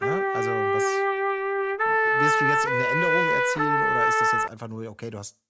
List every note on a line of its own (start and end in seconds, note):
0.01 1.78 G4
1.78 2.65 A4
2.65 3.55 B4
3.58 4.47 A4